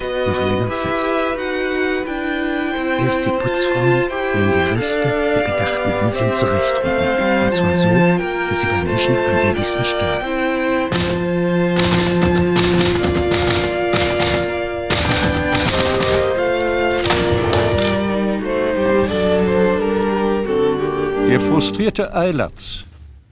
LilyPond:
<<
  \new Staff \with { instrumentName = "violin" } { \time 4/4 \tempo 4 = 88 dis''4 e''4 fis''4 g''4~ | g''4 a''4 g''4 f''4~ | f''4 e''4 f''4 a''4 | g''4 a''4 g''2 |
a''2. f''4~ | f''2 g''4 dis''4 | f''4 d''2 c''4 | d''8 c''8 ais'4 a'8 g'4. | }
  \new Staff \with { instrumentName = "violin" } { \time 4/4 b'1 | c''2. d''4~ | d''4 c''2. | ais'4 c''4 d''4 c''4~ |
c''2. d''4~ | d''2. c''4~ | c''4 ais'2 fis'8 g'8 | a'4. g'8 fis'4 d'4 | }
  \new Staff \with { instrumentName = "viola" } { \time 4/4 fis'4 g'4 fis'4 e'4~ | e'4 f'4 g'4 a'4 | g'2 c'4 f'4~ | f'2. e'4 |
f'1~ | f'2 d'4 g'4 | f'2~ f'8 dis'4. | d'2 c'8 ais4. | }
  \new Staff \with { instrumentName = "cello" } { \time 4/4 b4 e'4 dis'4 d'4 | c'4 f'4 e'4 d'4 | b4 c'8 ais8 a8 g8 f4 | ais4 a4 ais4 c'4 |
f2. ais4~ | ais2 b4 c'8 ais8 | a4 ais8 a8 g4 a8 g8 | fis4 g4 d4 g,4 | }
>>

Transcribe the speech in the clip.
noch länger fest. Erst die Putzfrauen werden die Reste der gedachten Inseln zurechtrücken, und zwar so, dass sie beim Wischen am wenigsten stören. Der frustrierte Eilatz.